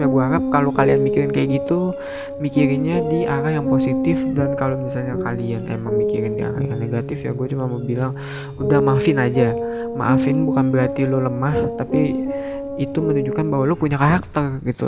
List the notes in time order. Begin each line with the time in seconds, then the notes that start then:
0.00 C4
0.75 G#3
1.45 C#4
2.54 C4
2.93 A#3
3.63 C4
4.38 C#4
5.12 F#3
5.85 G#3
6.54 C#3
8.60 G#3
9.33 A#3
10.06 C4
10.78 C#4
11.51 A#3
11.91 C4
12.24 C#4
12.98 G#3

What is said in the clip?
Ya gue harap kalau kalian mikirin kayak gitu mikirinnya di arah yang positif. Dan kalau misalnya kalian emang mikirin di arah yang negatif ya gue cuma mau bilang udah maafin aja. Maafin bukan berarti lo lemah tapi itu menunjukkan bahwa lo punya karakter gitu